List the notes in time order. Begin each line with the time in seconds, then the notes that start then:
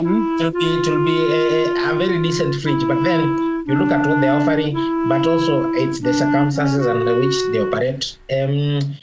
0.00 E4
0.51 F4
2.62 E4
3.63 D4
4.71 E4
5.99 D4
6.51 C#4
6.77 F#4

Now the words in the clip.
mm, it will be it will be a, a very decent fridge. But then you look at what they're offering, but also it's the circumstances under which they operate. Um,